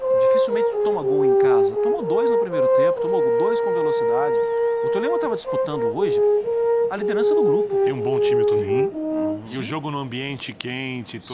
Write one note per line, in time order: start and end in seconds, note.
0.00 0.49 C5
0.49 0.73 A#4
0.73 0.97 G#4
1.01 1.72 G4
1.72 1.97 G#4
1.99 2.48 A#4
2.49 2.96 C5
2.96 5.44 A#4
5.44 5.69 C5
5.70 5.95 A#4
5.96 6.43 G#4
6.43 6.92 A#4
6.97 7.68 G#4
7.68 7.93 G4
7.93 8.66 G#4
8.66 8.91 G4
8.92 9.42 D#4